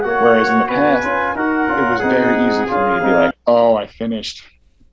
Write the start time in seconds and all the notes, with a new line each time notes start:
0.00 A#3 F#4 F#5
0.07 C#5
0.68 B3 B4 G#5
1.03 C#4 F4
1.34 D#4 F#4 A#4 F#5
1.67 C#4 F4
1.99 C4 D#4 G#4
2.67 C#4 F4 F5
3.01 C4 D#4